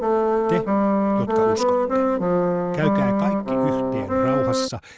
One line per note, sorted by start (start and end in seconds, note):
0.00 0.62 A3
0.65 1.26 G3
1.26 1.57 A3
1.57 1.88 B3
1.88 2.19 C4
2.19 2.80 F3
2.80 3.43 G3
3.44 4.06 C3
4.07 4.68 C4